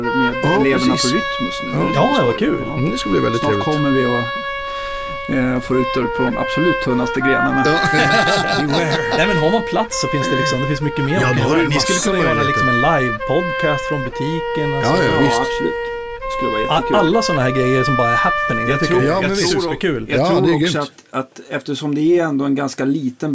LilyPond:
\new Staff \with { instrumentName = "oboe" } { \time 4/4 \tempo 4 = 100 ais'8 c''8 cis''2 c''4 | cis''1~ | cis''4. c''8 ais'8 c''4 ais'8 | f'8 g'2 ais'4.~ |
ais'8 c''4. ais'8 gis'8 ais'8 c''8 | d''2 c''4. ais'8~ | ais'2. c''4 | ais'8 c''8 d''2. | }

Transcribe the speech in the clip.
med Ja, eleverna precis. på Rytmus nu. Ja. Ja, var kul. Ja. Mm, det ska bli väldigt Snart trevligt. kommer vi att eh, få ut det på de absolut tunnaste grenarna. Ja. Nej men har man plats så finns det liksom, det finns mycket mer Ja, då har Ni skulle kunna göra liksom en live-podcast från butiken. Alltså. Ja, ja. Ja, visst. absolut. Det skulle vara jättekul. Alla sådana här grejer som bara är happening. Jag, tycker tror- det ja, är men visst. superkul. Jag Ja, tror det är också att, att eftersom det är ändå en ganska liten